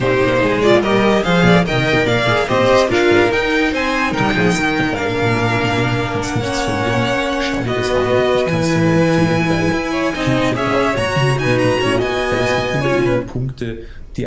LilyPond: <<
  \new Staff \with { instrumentName = "violin" } { \time 4/4 \tempo 4 = 145 c''4. d''8 dis''4 f''4 | g''4 f''4 dis''4 f''4 | g''4 gis''4 g''2 | f''2. fis''4~ |
fis''2~ fis''8 dis''4.~ | dis''8 gis''2.~ gis''8~ | gis''4. e''4 ais''4 gis''8 | ais''4 gis''2. | }
  \new Staff \with { instrumentName = "violin" } { \time 4/4 g'4 gis'4 ais'4 c''8 d''8 | dis''4 d''4 c''4 ais'4~ | ais'4 c''4 ais'8 gis'8 ais'4~ | ais'2.~ ais'8 cis''8~ |
cis''2~ cis''8 b'4.~ | b'1 | cis''8 dis''4 cis''2 b'8~ | b'8 cis''8 dis''2 cis''8 b'8 | }
  \new Staff \with { instrumentName = "viola" } { \time 4/4 dis'4. f'8 g'4 gis'4 | ais'4. gis'8 g'4 f'4 | dis'1 | d'2.~ d'8 cis'8~ |
cis'2~ cis'8 fis'4.~ | fis'8 e'2.~ e'8~ | e'8 dis'4 gis'4 fis'4.~ | fis'2. f'4 | }
  \new Staff \with { instrumentName = "cello" } { \time 4/4 c'8 ais8 gis4 g4 f4 | dis4 ais4 c'4 d'4 | dis'4 c'4 g8 f8 dis4 | ais1~ |
ais2~ ais8 b4.~ | b8 e2. e'8~ | e'8 c'4 cis'4 fis'4 dis'8~ | dis'8 cis'8 b2 cis'4 | }
>>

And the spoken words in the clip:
mal gerne eintragen, komplett unverbindlich für dieses Gespräch. Du kannst dabei im Grunde nur gewinnen, du kannst nichts verlieren. Schau dir das an. Ich kann es dir nur empfehlen, weil Hilfe braucht man immer irgendwo, weil es gibt immer irgendwo Punkte, die